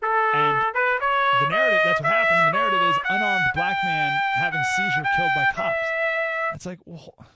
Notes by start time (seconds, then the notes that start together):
0.02 A4
0.74 B4
1.00 C#5
1.50 D#5
2.03 E5
2.52 C#5
3.04 F#5
3.55 G5
4.51 F#5
5.03 G5
5.56 E5